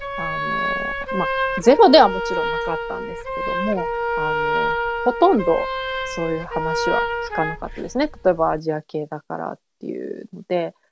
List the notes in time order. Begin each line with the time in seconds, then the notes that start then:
0.00 C#5
1.06 C5
1.63 A#4
3.24 C5
3.76 A#4
5.38 C5
6.50 A#4
7.30 G#4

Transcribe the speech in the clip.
あの、まあ、ゼロではもちろんなかったんですけども、あの、ほとんどそういう話は聞かなかったですね。例えばアジア系だからっていうので、